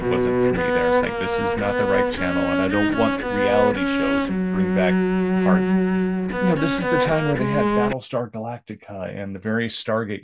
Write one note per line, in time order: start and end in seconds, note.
0.01 0.55 B2
0.56 1.04 B3
1.04 1.58 A#3
1.59 2.13 B3
2.17 2.70 C#4
2.70 2.92 D#4
2.92 3.19 C#4
3.21 3.75 B3
3.75 4.28 C#4
4.28 6.29 F#3
6.31 6.56 B3
6.56 6.81 C#4
6.81 7.08 B3
7.08 7.35 A#3
7.38 7.91 G#3